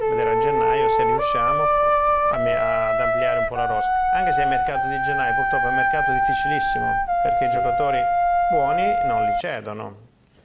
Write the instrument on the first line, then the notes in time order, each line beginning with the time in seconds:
flute
0.00 A4
1.18 D5
2.32 E5
3.53 F#5
4.73 G5
7.06 F5